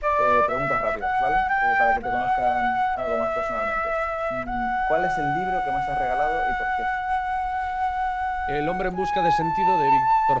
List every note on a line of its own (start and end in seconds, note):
0.02 0.48 D5
0.48 0.97 E5
0.99 1.48 F#5
1.48 1.98 G5
2.02 2.97 F#5
2.97 4.45 E5
4.45 8.92 F#5
8.93 9.40 G#5
9.40 10.39 A5